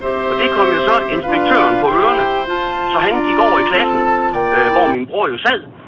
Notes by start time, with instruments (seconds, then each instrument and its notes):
0.00 bassoon C4, clarinet G4, oboe C5, flute E5
1.22 bassoon D4, clarinet F4, oboe B4, flute F5
1.83 bassoon E4, clarinet G4, oboe C5, flute G5
2.45 clarinet F4, bassoon F4, flute A5
3.11 bassoon D4, oboe D5, flute A#5
3.71 bassoon C4, oboe A4, flute A5
4.32 bassoon A#3, oboe D5, flute G5
4.66 clarinet E4